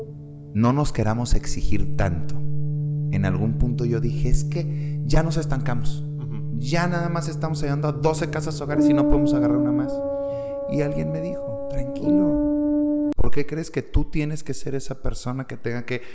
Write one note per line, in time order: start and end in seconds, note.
0.00 8.73 D3
8.74 9.82 D4
9.82 12.00 C#4
12.03 13.12 D4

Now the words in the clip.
no nos queramos exigir tanto. En algún punto yo dije, es que ya nos estancamos. Ya nada más estamos ayudando a 12 casas hogares y no podemos agarrar una más. Y alguien me dijo, tranquilo, ¿por qué crees que tú tienes que ser esa persona que tenga que...